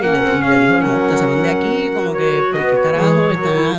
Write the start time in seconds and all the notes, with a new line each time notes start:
0.00 A#3 C#4 A#4 F#5
0.21 C4
0.41 C#4 G#4 F5
0.79 F#3 A#4 F#5
2.12 F#4 C#5
2.52 B3 B4 D#5
2.75 C#5
2.94 E3 G#4
3.35 F#3 F#4 A#4
3.53 E4